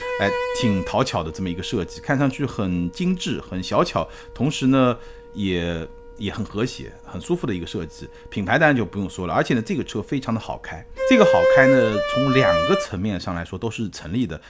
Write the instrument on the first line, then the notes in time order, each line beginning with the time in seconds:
violin
0.00 B4
0.95 A#4
10.97 C5
11.92 D5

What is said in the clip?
哎挺讨巧的这么一个设计，看上去很精致、很小巧，同时呢也也很和谐、很舒服的一个设计。品牌当然就不用说了，而且呢这个车非常的好开。这个好开呢从两个层面上来说都是成立的。